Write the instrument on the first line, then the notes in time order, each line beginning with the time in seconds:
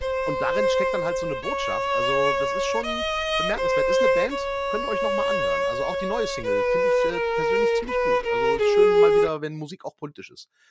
violin
0.01 C5
1.43 C#5
2.83 D#5
3.57 C5
4.29 C#5
6.43 B4
7.11 A#4
7.87 B4
8.23 A#4
8.58 G#4